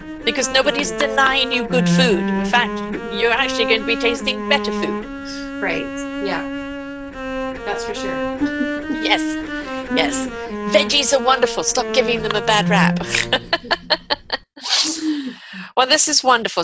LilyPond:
\new Staff \with { instrumentName = "cello" } { \time 4/4 \tempo 4 = 143 dis'8 d'8 c'8 ais8 a4 ais4 | f4 g4 gis4 ais4 | c'4 cis'4 gis2 | cis'1~ |
cis'4 c'4 ais4 c'4 | d'4 dis'4. d'8 c'8 b8 | c'8 ais8 gis4 ais2 | a4 ais4 f4 ais,4 | }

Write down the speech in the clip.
because nobody's mm-hmm. denying you good food in fact mm-hmm. you're actually going to be tasting better food right. Yeah. That's for sure. Yes. Yes. Veggies are wonderful. Stop giving them a bad rap. Well this is wonderful.